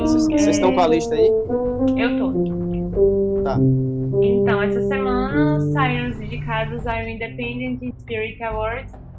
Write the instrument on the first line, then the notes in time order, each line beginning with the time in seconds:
tuba
0.00 D#4
0.31 D4
0.61 C4
0.86 A#3
1.15 A3
1.48 B3
1.78 C4
2.33 F3
2.95 G3
3.54 C3
4.11 G3
5.31 D3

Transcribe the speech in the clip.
Vocês é, estão com a lista aí? Eu tô. Tá. Então, essa semana saíram os indicados ao Independent Spirit Award,